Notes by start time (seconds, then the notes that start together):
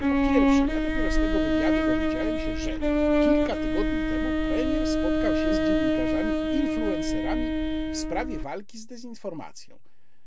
0.00 C#4
0.67 D#4
2.79 D4
3.51 D#4